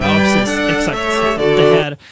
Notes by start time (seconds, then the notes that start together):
0.00 G3 B4 D5 G5
0.44 D4 A4 F#5
0.90 A3 C#5 E5
1.15 G4
1.36 D3 F#4 A4 D5